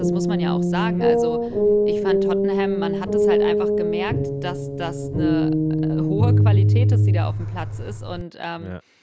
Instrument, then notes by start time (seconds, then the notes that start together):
tuba
0.00 F3
0.99 A#3
1.54 G#3
2.02 G3
3.06 G#3
4.10 C#3
5.14 D#3
6.18 G#2